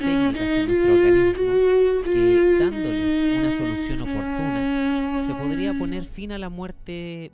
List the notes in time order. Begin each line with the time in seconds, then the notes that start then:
0.00 C#4
0.34 D#4
0.66 F4
1.35 F#4
2.05 F4
2.71 D#4
4.04 C#4